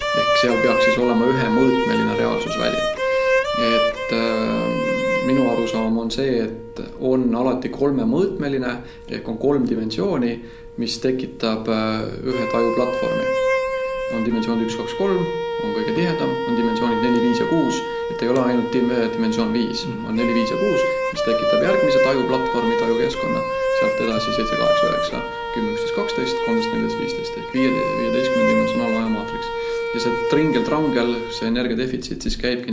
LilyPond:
\new Staff \with { instrumentName = "violin" } { \time 4/4 \tempo 4 = 61 d''8 c''8 ais'4. dis''8 c''8 d''8 | c''2 ais'2~ | ais'1~ | ais'8 c''2 ais'4.~ |
ais'1~ | ais'8 c''4 d''8 c''8 ais'4 c''8~ | c''8 d''4 ais'2~ ais'8 | c''4. ais'2~ ais'8 | }